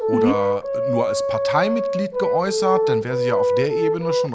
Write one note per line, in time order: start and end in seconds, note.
0.00 0.29 A4
0.29 0.60 B4
0.61 2.12 C#5
2.12 2.43 B4
2.43 3.04 A4
3.07 3.68 B4
3.68 3.99 A4
3.99 4.27 B4